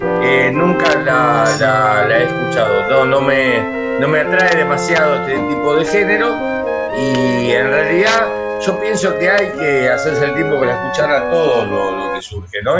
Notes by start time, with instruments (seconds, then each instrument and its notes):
0.00 tuba F3, trombone B3, horn D4, trumpet G4
0.52 tuba D#3, trombone C4, horn G4, trumpet C5
1.04 tuba D3, trombone F4, horn B4, trumpet D5
1.58 tuba C3, trombone G4, horn C5, trumpet E5
1.84 trumpet F5
2.11 tuba E3, trumpet G5
2.63 tuba A3, trombone A4, trumpet F5
2.89 tuba A#3, trombone G4
3.19 tuba C4, trumpet E5
3.45 trombone A4
3.72 trombone A#4
4.23 tuba F3, trombone A4, trumpet F5
5.31 tuba D4, trombone F4, horn A#4
5.85 tuba D#4, trombone D#4, trumpet G5
6.10 tuba D4
6.38 tuba C4, horn C5
6.63 tuba A#3, trumpet G#5
6.89 tuba G#3, horn C#5, trumpet A#5
7.14 tuba G3
7.43 tuba G#3, horn C5, trumpet G#5
9.02 trombone G#4, trumpet D#5
9.52 tuba C#4, horn C#5, trumpet F5
10.06 tuba A3, trombone C#4, trumpet F#5
10.34 tuba G#3
10.61 tuba F#3, trombone F#4, trumpet A5
11.14 tuba B3, horn D5, trumpet G#5
11.68 tuba C#4, trombone F4, horn C#5
11.94 horn B4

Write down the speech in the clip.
eh, nunca la, he escuchado. No, no, me, no me atrae demasiado este tipo de género y en realidad yo pienso que hay que hacerse el tiempo para escuchar a todo lo, que surge, ¿no?